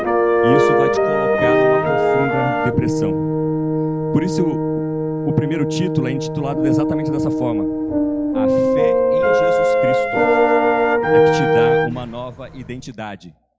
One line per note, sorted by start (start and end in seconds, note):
0.00 1.37 A#3
0.00 0.48 A#3
0.00 0.90 F4
0.00 0.94 D5
0.48 0.93 G#3
0.93 1.37 G3
0.93 1.38 A#4
0.93 1.84 D#5
1.38 1.82 D#3
1.38 2.28 D#4
1.38 1.83 G4
1.82 2.72 A#3
1.82 2.27 G#4
1.82 2.74 F5
2.27 2.70 D4
2.27 8.31 A#4
2.70 6.53 D#3
2.70 10.09 D#4
2.70 9.21 G5
6.53 7.87 D#4
7.90 8.33 D4
8.32 8.76 C4
8.32 10.11 C5
8.76 9.21 A#3
9.21 10.12 G#3
9.21 11.01 F5
10.12 11.02 A#3
10.12 11.00 D4
10.12 11.92 A#4
11.00 11.92 D#3
11.00 11.89 A#3
11.00 11.91 G5